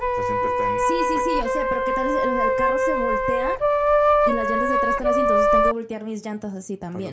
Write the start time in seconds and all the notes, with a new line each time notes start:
0.00 B4
1.44 C5
3.59 D5
4.28 C#5
5.03 D5